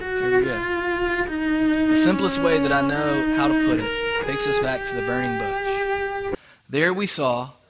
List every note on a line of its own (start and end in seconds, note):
0.00 0.42 F#4
0.42 1.27 F4
1.27 2.10 D#4
2.10 2.93 C#4
2.93 3.77 D#4
3.80 4.22 A#4
4.22 4.64 G#4
4.64 6.33 G4